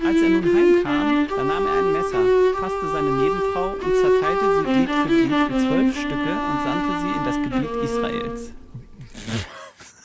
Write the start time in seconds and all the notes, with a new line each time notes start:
0.00 E4
0.42 F4
0.85 D4
1.29 G4
2.12 F#4
2.53 G4
3.81 F#4
4.22 G4
4.64 C4
4.87 D4
5.08 E4
5.29 D4
5.49 C4
5.95 D4
7.51 C4
7.62 A#3